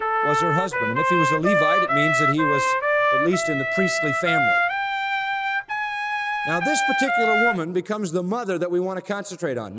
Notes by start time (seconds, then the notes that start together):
0.00 A4
0.71 B4
0.94 C5
1.43 D5
1.88 E5
2.38 C5
2.81 D5
3.32 E5
4.25 F5
4.69 G5
5.68 G#5
6.60 G5
7.07 F5